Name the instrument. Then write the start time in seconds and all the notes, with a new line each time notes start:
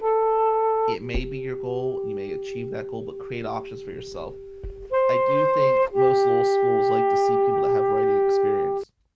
saxophone
0.00 A4
0.97 G4
4.90 C5
5.90 G4